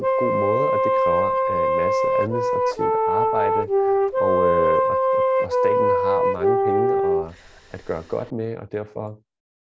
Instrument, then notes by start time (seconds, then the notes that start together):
saxophone
0.00 C5
2.28 B4
2.76 A4
3.65 G4
4.12 C5
5.48 B4
6.36 G4